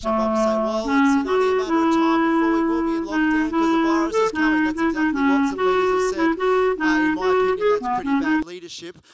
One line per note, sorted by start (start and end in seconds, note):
0.03 0.84 A3
0.84 1.24 C#4
1.24 1.66 F#4
1.66 3.08 E4
3.08 3.49 D#4
3.49 4.10 E4
4.10 4.31 A4
4.32 4.73 D#4
4.74 4.93 E4
4.93 5.12 D#4
5.12 5.53 C#4
5.55 6.14 F#4
6.14 6.35 E4
6.37 6.76 F#4
6.76 7.17 D#4
7.17 7.57 F#4
7.57 7.78 G#4
7.80 8.00 B3
8.02 8.21 C#4
8.21 8.42 D#4